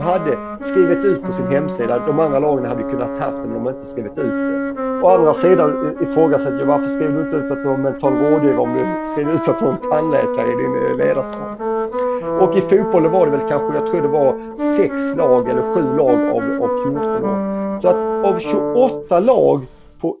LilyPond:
\new Staff \with { instrumentName = "bassoon" } { \time 4/4 \tempo 4 = 101 gis4 cis'4 fis4 gis4 | cis2. cis'4 | c'8 ais8 c'4 cis'2~ | cis'4. d'4 dis'4 e'8~ |
e'8 b2 gis4 a8 | b8 e4 a2~ a8~ | a8 d'8 cis'8 b8 a4 d'8 cis'8 | b8 a8 g4 a4 d4 | }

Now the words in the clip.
hade skrivit ut på sin hemsida. De andra lagen hade kunnat haft det men de hade inte skrivit ut det. Å andra sidan ifrågasätter jag varför skriver du inte ut att du har mental rådgivare om du skriver ut att du har en tandläkare i din eh, ledarstab? Och i fotbollen var det väl kanske, jag tror det var sex lag eller sju lag av, av 14 år. Så att av 28 lag på,